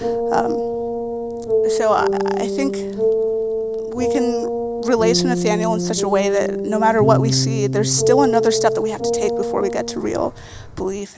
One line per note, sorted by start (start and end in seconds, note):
0.00 1.46 A#3
1.46 1.96 A3
1.97 2.96 G3
2.96 3.96 A3
3.97 4.97 A#3
4.98 5.96 F3
5.96 6.96 G3
6.99 7.97 C3
7.97 8.97 A3
8.99 9.99 A#3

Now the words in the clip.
Um, so I, I think we can relate to Nathaniel in such a way that no matter what we see, there's still another step that we have to take before we get to real belief